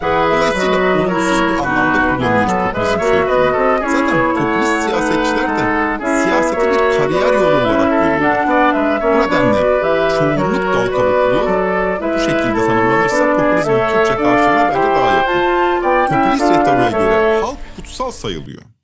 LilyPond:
<<
  \new Staff \with { instrumentName = "flute" } { \time 4/4 \tempo 4 = 110 fis''8 e''8 dis''4 cis''4 b'4~ | b'4 e''4 dis''4 cis''4 | fis''2. e''4~ | e''4 d''4 e''4 fis''4 |
e''4 d''4 e''4 cis''4 | d''2 e''4 cis''4 | d''4 e''4 f''4 g''4 | a''4 g''4 f''4 e''4 | }
  \new Staff \with { instrumentName = "oboe" } { \time 4/4 b'2 ais'4 fis'4 | gis'8 a'8 b'8 cis''8 b'8 a'8 gis'4 | cis''4 b'4 a'4 gis'4 | cis''4 b'4. a'4 d''8 |
b'8 cis''4 b'4. ais'4 | b'4 a'4 b'4 a'4~ | a'8 gis'8 cis''4 d''4 c''4~ | c''4 d''8 e''8 a'8 b'8 cis''4 | }
  \new Staff \with { instrumentName = "clarinet" } { \time 4/4 gis'4 fis'4 e'4 dis'4 | b4 gis'8 fis'4. e'4~ | e'4 dis'2 e'4 | fis'2 e'4 d'4~ |
d'8 cis'8 d'8 fis'8 g'4 fis'4~ | fis'2 e'2 | d'4 a'2 g'4 | f'4. e'8 f'8 g'16 f'16 a'4 | }
  \new Staff \with { instrumentName = "bassoon" } { \time 4/4 e4 fis2 b,4 | e8 fis8 gis8 ais8 b8 c'8 cis'8 b8 | a2 gis4 cis'8 b8 | ais4 b4 cis'4 d'8 b8 |
gis8 ais8 b4 e4 fis4 | b4 fis4 gis4 a4 | b4 a4 d'4 e'4 | f'4 b8 cis'8 d'4 a4 | }
>>